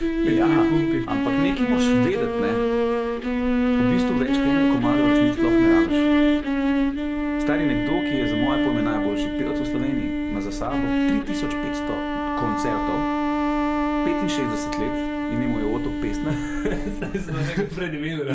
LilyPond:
\new Staff \with { instrumentName = "viola" } { \time 4/4 \tempo 4 = 112 e'2 cis'4 b4 | ais2 b2 | cis'4 d'4 e'4 d'4 | cis'4 d'2.~ |
d'1 | cis'4 d'2.~ | d'1~ | d'1 | }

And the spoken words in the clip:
petkovi Ja, pumpi. ampak nekaj moraš vedeti, ne. V bistvu več kot enega komada v resnici sploh ne rabiš. Stari nekdo, ki je za moje pojme najboljši pevec v Sloveniji, ima za sabo 3500 koncertov, 65 let, ime mu je Oto Pestner. Pred imenu.